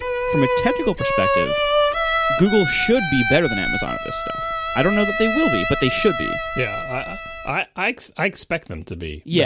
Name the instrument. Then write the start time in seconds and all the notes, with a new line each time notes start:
violin
0.00 B4
0.98 C#5
1.46 D5
1.93 E5
2.45 F#5
2.94 G5
3.41 F#5
3.86 E5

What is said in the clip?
from a technical perspective, Google should be better than Amazon at this stuff. I don't know that they will be, but they should be. Yeah, I I I, I expect them to be yeah.